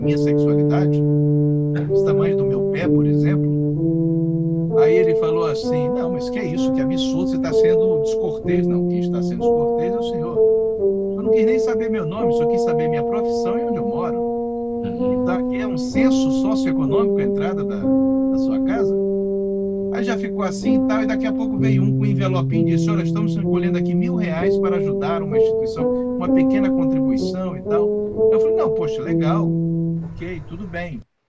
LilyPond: \new Staff \with { instrumentName = "tuba" } { \time 4/4 \tempo 4 = 64 d2 g4 d4 | e4 a4 b4 c'4 | a4 f4 ais4 a8 g8 | a4 ais2. |
b4 c'4 g4 c'4 | g2 c'4 c4 | e4 f4 g4 a8 b8 | c'4 fis8 gis8 a4 e4 | }